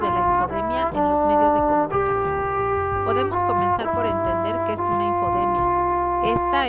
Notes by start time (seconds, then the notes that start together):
0.00 F4
0.48 E4
0.94 D4
1.90 G4
3.32 F4
3.84 E4
4.77 F4